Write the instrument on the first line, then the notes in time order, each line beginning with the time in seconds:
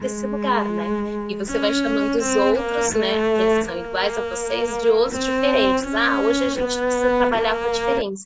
cello
0.00 G#3
1.48 C#4
2.20 C4
2.55 A#3
2.93 A3
3.65 A#3
5.12 C4
5.83 C#4
6.60 B3
7.35 A#3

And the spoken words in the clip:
desse lugar, né? E você vai chamando os outros, né, aqueles que são iguais a vocês, de os diferentes. Ah, hoje a gente precisa trabalhar com a diferença,